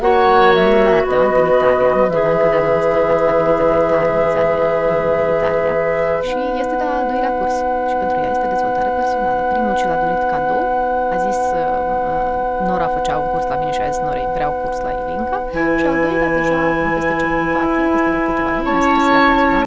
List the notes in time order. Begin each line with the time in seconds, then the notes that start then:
0.00 A#3 F#4 C#5 F#5
0.54 E5
1.03 B3 B4 D#5
2.08 E3 G#4 E5
6.21 B3 D#4 F#5
15.52 E3 E4 G#5
17.60 E4
18.64 C#4 C#5 A5